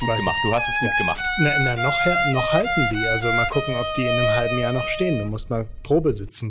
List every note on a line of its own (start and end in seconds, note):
0.00 0.56 A#5
0.56 1.15 G#5
1.17 1.76 F#5
1.76 2.33 F5
2.33 2.63 D#5
2.63 2.93 F5
2.93 3.21 F#5
3.21 3.51 F5
3.51 5.28 D#5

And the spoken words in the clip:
gut gemacht. Du hast es gut ja. gemacht. Na, na noch, noch halten die. Also mal gucken, ob die in einem halben Jahr noch stehen. Du musst mal Probe sitzen